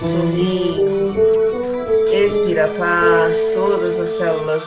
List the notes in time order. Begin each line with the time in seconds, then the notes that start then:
0.00 E3
0.39 F#3
0.75 G3
1.15 A3
1.52 B3
1.86 A3
2.29 G#3
2.99 A3